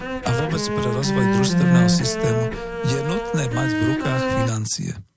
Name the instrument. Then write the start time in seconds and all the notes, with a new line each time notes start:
cello
0.00 C4
0.24 A#3
0.52 G#3
1.02 G3
1.48 F3
2.02 A3
2.53 A#3
3.51 D#4
4.00 C4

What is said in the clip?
a vôbec pre rozvoj družstevného systému je nutné mať v rukách financie,